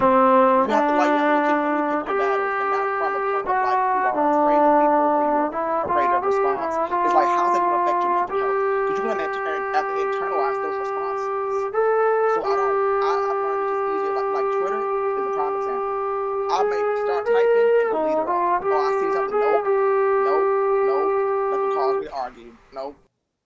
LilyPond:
\new Staff \with { instrumentName = "trombone" } { \time 4/4 \tempo 4 = 87 c'4 d'2 g'4~ | g'4 fis'4 d'2 | e'8 f'8 g'8 e'8 f'2 | g'1~ |
g'4 a'4 g'2~ | g'1 | gis'4 ais'4 dis'8 f'8 g'4 | gis'8 g'2.~ g'8 | }